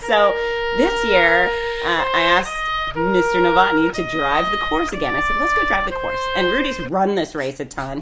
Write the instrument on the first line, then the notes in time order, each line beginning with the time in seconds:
oboe
0.02 A#4
1.97 C5
2.44 D#5
2.95 A#4
3.93 D#5
4.92 D5
5.90 C5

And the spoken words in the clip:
So this year, uh, I asked Mr. Novotny to drive the course again. I said, let's go drive the course. And Rudy's run this race a ton.